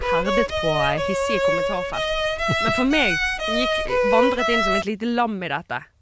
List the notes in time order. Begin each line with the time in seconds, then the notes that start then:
0.01 B4
0.24 C#5
0.49 D#5
0.96 C#5
1.92 D#5
2.38 E5
2.90 F#5
3.38 D#5
3.88 B4
4.38 E5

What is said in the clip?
herdet på eh, hissige kommentarfelt. Men for meg, som gikk vandret inn som et lite lam i dette,